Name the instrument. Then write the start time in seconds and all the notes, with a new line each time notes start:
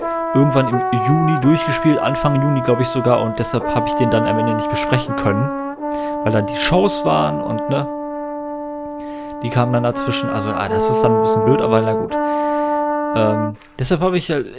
trombone
0.00 E4
0.71 F#4
1.43 E4
3.61 D4
5.05 C#4
5.77 D4
9.91 C#4
10.66 A3
12.09 D4